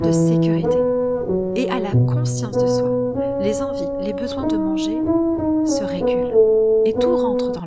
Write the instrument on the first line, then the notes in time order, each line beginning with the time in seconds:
tuba
0.00 E3
0.63 B3
1.27 F#3
1.92 B2
2.53 B3
3.14 C#4
4.42 D#4
5.06 E4
5.37 D#4
5.68 C#4
6.00 B3
6.30 A3
6.95 B3